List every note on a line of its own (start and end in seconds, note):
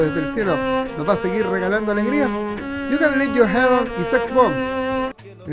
0.00 0.39 C#4
0.46 0.86 C4
0.86 1.71 A#3
1.71 2.57 G#3
2.59 3.44 C#4
3.44 3.86 C4
3.86 4.29 A#3
4.29 5.12 C4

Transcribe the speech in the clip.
desde el cielo nos va a seguir regalando alegrías. You Can Leave Your Head On y Sex Bomb, en